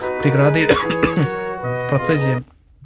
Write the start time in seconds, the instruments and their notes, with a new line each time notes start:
0.00 tuba B3, trombone D#4, horn F#4, trumpet B4
0.21 tuba A#3
0.40 tuba G#3, horn G#4
0.59 horn A#4
0.78 tuba E3, trombone G#4, horn B4, trumpet C#5
1.18 tuba F#3, trombone F#4, horn A#4
1.57 tuba B2, horn B4, trumpet D#5
1.97 tuba B3, trombone F4, horn G#4
2.19 trombone D#4